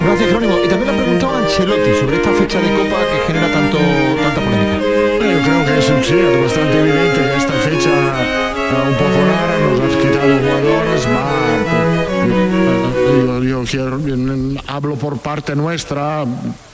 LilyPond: <<
  \new Staff \with { instrumentName = "violin" } { \time 4/4 \tempo 4 = 144 ais'8 c''8 d''4 dis''4 d''4 | c''4 ais'4 dis''2 | f''4 g''4 f''8 dis''4 c''8~ | c''8 f''2 cis''4 dis''8~ |
dis''8 f''4. fis''8 gis''4 fis''8~ | fis''8 e''8 dis''2~ dis''8 cis''8~ | cis''8 e''8 dis''8 cis''8 dis''8 e''8 fis''4 | e''8 dis''8 cis''8 b'8 cis''4 b'4 | }
  \new Staff \with { instrumentName = "violin" } { \time 4/4 f'4 ais'2. | gis'4 f'4 ais'4 c''4 | ais'2.~ ais'8 gis'8~ | gis'4 ais'8 c''4 ais'4. |
gis'4. cis''8 c''8 cis''4 dis''8~ | dis''8 cis''2 c''4 gis'8~ | gis'4. a'8 b'2~ | b'2 ais'4 fis'4 | }
  \new Staff \with { instrumentName = "viola" } { \time 4/4 d'8 dis'8 f'4 dis'8 f'8 g'4 | dis'4 d'4 dis'4 gis'4 | d'4 dis'4 d'8 dis'4.~ | dis'8 cis'4 c'4 f'4 dis'8~ |
dis'8 cis'8 c'8 cis'8 dis'8 f'4 dis'8 | gis'4. a'4 gis'8 fis'8 e'8~ | e'8 cis'8 dis'8 e'8 fis'8 gis'8 a'4 | gis'4 cis'8 dis'8 e'4 dis'4 | }
  \new Staff \with { instrumentName = "cello" } { \time 4/4 ais,4 ais8 a8 g8 f8 dis4 | gis4 ais8 gis8 g4 gis8 ais8 | gis8 g8 f8 dis4 g4 gis8~ | gis8 cis'4 a4 ais4 c'8~ |
c'8 cis'2 cis4 c'8~ | c'8 cis'4 fis4 gis4 cis8~ | cis8 cis'8 b8 a4 gis8 dis4 | e4 fis2 b,4 | }
>>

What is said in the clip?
Gracias, Jerónimo. Y también le han preguntado a Ancelotti sobre esta fecha de Copa que genera tanto tanta polémica. Eh, yo creo que es, sí, es bastante evidente que esta fecha es un poco rara, nos ha quitado jugadores, pero yo, yo, yo quiero, hablo por parte nuestra,